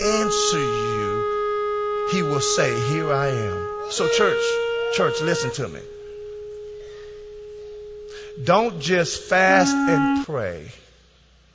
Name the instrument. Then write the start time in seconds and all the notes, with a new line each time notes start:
clarinet
0.00 G#4
3.97 A#4
5.54 G#4
9.46 C#4